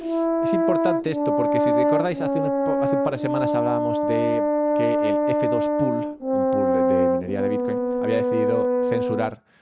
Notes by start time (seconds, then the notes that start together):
0.00 E4
1.05 D4
2.09 C#4
3.14 D4
6.19 C4
7.26 B3